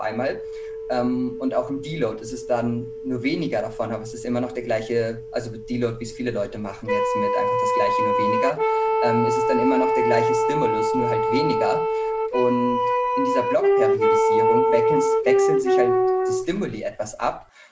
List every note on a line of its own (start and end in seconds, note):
0.00 6.86 A4
6.86 8.53 B4
8.56 12.31 A4
12.31 13.56 B4
13.58 13.97 G4
13.97 15.22 A4
15.22 15.62 G4
15.62 16.45 F#4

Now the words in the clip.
einmal. Ähm, und auch im Deload ist es dann nur weniger davon, aber es ist immer noch der gleiche, also Deload, wie es viele Leute machen jetzt mit einfach das gleiche, nur weniger, ähm, ist es dann immer noch der gleiche Stimulus, nur halt weniger. Und in dieser Blockperiodisierung wechseln, wechseln sich halt die Stimuli etwas ab